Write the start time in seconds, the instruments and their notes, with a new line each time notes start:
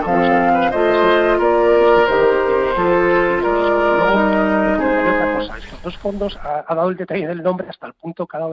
0.00 bassoon F3, clarinet C4, oboe A4, flute F5
0.53 oboe B4
0.70 bassoon A3, clarinet F4, oboe C5, flute D#5
1.37 bassoon A#3, oboe A#4, flute D5
2.06 bassoon D#3, clarinet G4, flute C5
2.75 bassoon F3, clarinet F4, oboe A4
3.43 bassoon G#3, oboe A#4, flute D5
4.11 bassoon G3, clarinet D#4, flute D#5
4.78 bassoon G#3, oboe G#4, flute C5